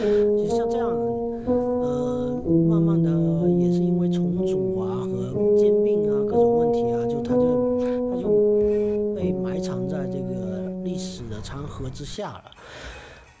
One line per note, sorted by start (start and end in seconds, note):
0.00 0.48 G#3
0.48 1.45 A#3
1.46 2.43 B3
2.45 3.39 E3
3.39 4.35 F3
4.35 5.32 F#3
5.34 6.31 G#3
6.31 7.28 A#3
7.28 8.23 B3
8.23 9.19 G#3
9.20 11.14 F#3